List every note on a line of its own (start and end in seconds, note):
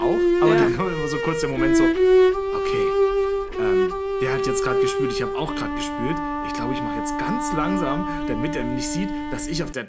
0.00 0.77 F4
0.77 1.55 A#4
1.56 1.94 E4
1.94 2.32 F#4
2.32 3.49 G4
3.53 3.89 F#4
3.89 5.44 G4
5.47 9.73 D4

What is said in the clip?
auch, aber ja. dann kommt immer so kurz der Moment so, okay, ähm, der hat jetzt gerade gespült, ich habe auch gerade gespült. Ich glaube, ich mache jetzt ganz langsam, damit er nicht sieht, dass ich auf der